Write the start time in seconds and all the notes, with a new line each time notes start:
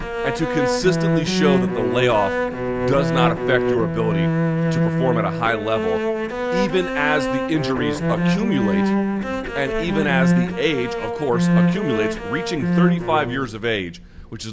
0.00 A#3
0.40 B3
0.83 E3
1.26 F#3
1.67 B2
2.12 B3
2.52 B2
2.94 E3
3.35 B2
3.77 E3
5.47 A3
6.30 B3
6.69 C4
7.55 C3
7.78 D3
7.99 E3
8.16 F3
8.38 G3
9.23 C4
9.47 A#3
9.65 A3
9.87 G3
10.07 F3
10.49 A#3
11.32 F3
11.74 A3
12.17 A#3
12.61 F3
12.99 A#2